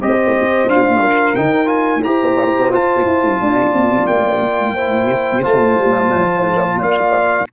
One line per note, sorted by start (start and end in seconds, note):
0.00 0.66 C4
0.00 0.69 G4
0.00 0.99 C5
0.00 0.69 D#5
0.66 1.35 D4
0.66 1.36 F4
0.66 1.35 F5
0.99 2.01 A#4
1.35 1.65 D#4
1.35 2.03 D#4
1.35 1.68 G5
1.65 1.99 F4
1.65 2.02 G#5
2.03 2.69 E4
2.03 2.72 G4
2.03 3.41 C5
2.03 2.71 A#5
2.69 3.04 F4
2.69 4.76 F4
2.69 4.06 A5
3.05 3.39 E4
3.40 3.72 D4
3.40 4.74 D5
3.72 4.06 C4
4.06 5.42 A#3
4.06 5.43 G5
4.74 5.42 E4
4.74 6.79 C5
5.42 5.78 A3
5.42 7.46 F4
5.42 6.81 A5
5.78 6.12 G3
6.14 6.81 F3
6.81 7.46 A#3
6.81 7.46 D5
6.81 7.46 F5